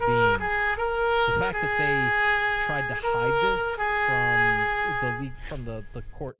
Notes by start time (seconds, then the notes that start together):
0.00 A#4
0.40 G#4
0.77 A#4
1.52 G#4
3.02 A#4
3.77 G#4